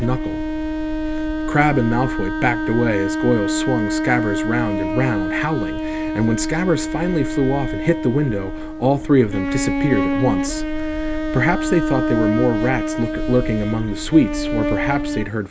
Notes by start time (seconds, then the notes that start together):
0.00 D#4
9.30 C#4
10.48 D#4
14.11 D4